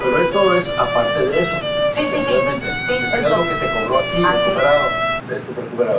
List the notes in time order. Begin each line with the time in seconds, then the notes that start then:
0.00 B4
0.31 C#5
0.64 D5
1.32 E5
1.61 D5
1.95 C#5
2.60 F#5
3.24 E5
3.92 D5
4.57 E5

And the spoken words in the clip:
Pero esto es aparte de eso. Sí, sí, sí. Realmente. Sí, Esto el es lo que se cobró aquí, Así es. recuperado, de esto recuperado.